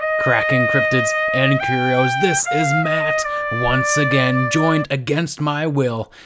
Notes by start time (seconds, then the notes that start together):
0.00 D#5
1.59 G5
2.45 F5
2.84 D#5
3.23 D5